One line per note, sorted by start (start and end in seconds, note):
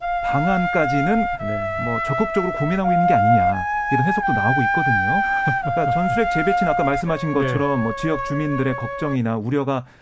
0.01 1.38 F5
1.38 2.79 E5
2.82 3.52 F5
3.52 4.22 G#5
4.22 5.62 G5
5.62 7.03 F5
7.05 9.16 C#5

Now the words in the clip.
방안까지는 네네. 뭐 적극적으로 고민하고 있는 게 아니냐 이런 해석도 나오고 있거든요. 그러니까 전술핵 재배치는 아까 말씀하신 것처럼 네. 뭐 지역 주민들의 걱정이나 우려가